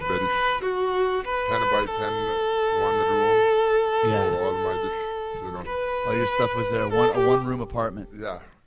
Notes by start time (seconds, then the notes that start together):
0.00 B4
0.61 F#4
1.24 B4
1.86 A4
5.65 B4
6.89 A4
7.14 G4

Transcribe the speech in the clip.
very s- 10 by 10, one room. Yeah. So all my, this, you know, All your stuff was there, one a one room apartment. yeah.